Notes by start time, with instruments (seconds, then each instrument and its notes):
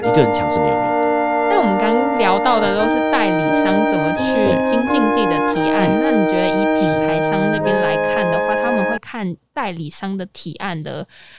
0.00 tuba A#3, trombone D4, horn A#4, trumpet F5
2.78 trombone D#4, tuba D#4, trumpet G5
3.46 tuba D4
4.15 tuba C4, horn C5, trumpet G#5
4.86 tuba D4, trombone F4, horn A#4
5.52 tuba D#4, trombone D#4, trumpet G5
6.92 tuba D#3
7.58 tuba G#3, horn C5, trumpet G#5